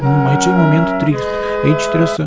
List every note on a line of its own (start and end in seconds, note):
0.00 1.08 F#3
0.00 1.09 C#4
0.00 1.09 A#4
0.00 0.56 F#5
0.56 1.10 E5
1.08 2.17 G#3
1.08 2.17 G#4
1.08 2.17 B4
1.08 1.65 D#5
1.67 2.17 E5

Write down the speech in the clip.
Mm, aici e momentul trist, aici trebuie să...